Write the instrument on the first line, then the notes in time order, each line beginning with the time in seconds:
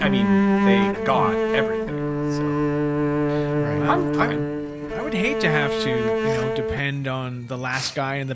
cello
0.00 G3
0.94 A3
1.86 D3
4.89 A3